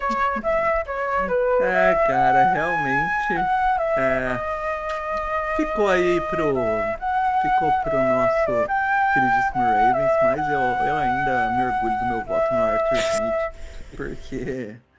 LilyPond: \new Staff \with { instrumentName = "flute" } { \time 4/4 \tempo 4 = 142 cis''4 e''4 cis''4 b'4 | e''4 fis''4 gis''2 | fis''4 e''4 dis''2~ | dis''2.~ dis''8 e''8~ |
e''8 fis''2 e''4. | d''8 g''2 fis''4 e''8~ | e''8 fis''2.~ fis''8~ | fis''4 e''2. | }